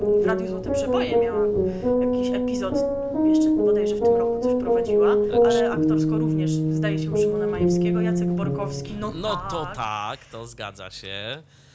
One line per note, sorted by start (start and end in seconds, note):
0.00 0.22 G#3
0.22 0.65 F#3
0.67 0.86 C#4
0.86 1.07 B3
1.10 1.31 A#3
1.31 1.53 G#3
1.54 1.82 F#3
1.82 2.69 B3
2.71 3.14 C#4
3.14 3.57 D#4
3.57 4.00 G#3
4.01 4.41 A#3
4.41 4.63 B3
4.66 4.86 A#3
4.86 5.29 G#3
5.32 5.73 A#3
5.73 7.11 D#3
7.11 7.54 G#3
7.59 8.43 F3
8.43 8.86 C#3